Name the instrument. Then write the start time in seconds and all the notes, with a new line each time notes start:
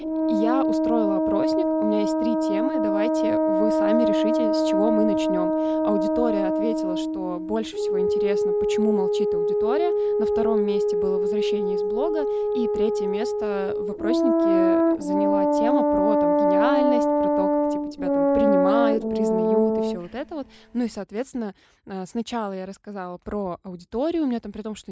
horn
0.00 D#4
7.73 G#4
13.99 E4
14.99 D4
17.97 C#4
19.00 A3